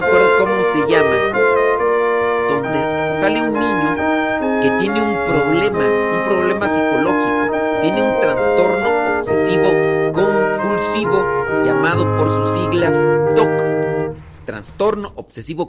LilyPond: <<
  \new Staff \with { instrumentName = "trumpet" } { \time 4/4 \tempo 4 = 136 f''4 d''4 dis''4 f''8 dis''8 | d''2 g''2 | gis''4 g''4 gis''4 f''4~ | f''4 dis''2 g''4 |
gis''4 g''2 f''4~ | f''4 dis''2 ais'4 | c''4 ais'2 gis'4~ | gis'4 ais'4 g'2 | }
  \new Staff \with { instrumentName = "horn" } { \time 4/4 c''4 ais'2 c''4 | ais'1~ | ais'2 gis'2~ | gis'2. ais'4~ |
ais'2 c''2 | ais'8 gis'8 g'2 ais'4 | gis'2 g'4 dis'4~ | dis'4 f'4 dis'2 | }
  \new Staff \with { instrumentName = "trombone" } { \time 4/4 f'2 g'4 f'4~ | f'2 dis'2 | f'4 dis'2 cis'4~ | cis'4 c'2 dis'4 |
f'4 dis'2. | d'4 ais2 dis'4~ | dis'4 f'4 dis'8 cis'8 c'4~ | c'4 ais2. | }
  \new Staff \with { instrumentName = "tuba" } { \time 4/4 a4 ais4 a8 g8 a4 | ais2 dis4 dis'4 | d'4 dis'4 c'4 cis'4 | cis4 gis2 dis'4 |
d'4 dis'8 d'8 c'8 ais8 gis4 | ais4 dis2 g4 | gis4 cis4 dis4 gis,4~ | gis,4 d4 dis2 | }
>>